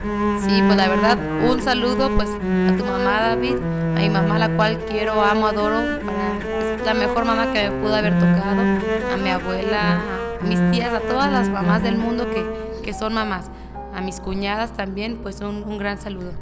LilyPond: \new Staff \with { instrumentName = "cello" } { \time 4/4 \tempo 4 = 150 gis4 g4 gis4 dis4 | gis2 fis4 b4 | b,4 e2. | a2 d'4 gis4 |
a4 b4 c'4 c4 | f4 g4 a8 b8 c'8 ais8 | a8 f8 ais4 f4 ais8 a8 | g4 f8 g8 a2 | }